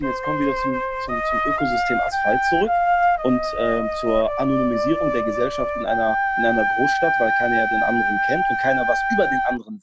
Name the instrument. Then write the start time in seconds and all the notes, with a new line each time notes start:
flute
0.02 C5
1.07 D#5
1.57 F5
2.11 G5
2.66 F5
3.17 D#5
4.26 D5
5.85 G5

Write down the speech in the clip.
und jetzt kommen wir wieder zum, zum, zum Ökosystem Asphalt zurück und äh, zur Anonymisierung der Gesellschaft in einer, in einer Großstadt, weil keiner ja den anderen kennt und keiner was über den anderen